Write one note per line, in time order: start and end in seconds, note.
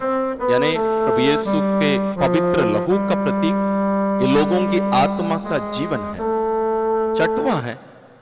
0.00 0.35 C4
0.39 0.73 B3
0.73 1.44 A3
1.44 2.15 G3
2.15 2.88 F3
2.89 5.42 G3
5.43 6.15 G#3
6.17 7.60 A3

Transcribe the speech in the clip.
यानी प्रभु यीशु के पवित्र लहू का प्रतीक ये लोगों की आत्मा का जीवन है। चटवा है।